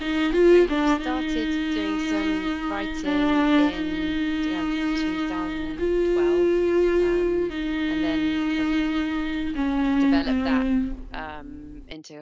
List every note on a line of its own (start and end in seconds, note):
0.00 0.32 D#4
0.32 0.66 F4
0.68 0.99 D4
0.99 3.03 D#4
3.05 3.72 D4
3.72 5.76 D#4
5.79 7.49 F4
7.49 9.54 D#4
9.55 10.23 C#4
10.23 10.92 C4